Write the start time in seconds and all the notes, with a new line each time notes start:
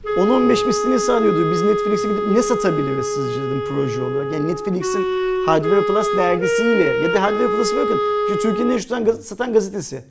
0.03 G#4
4.78 F#4
5.60 G#4
6.39 A#4
7.20 G#4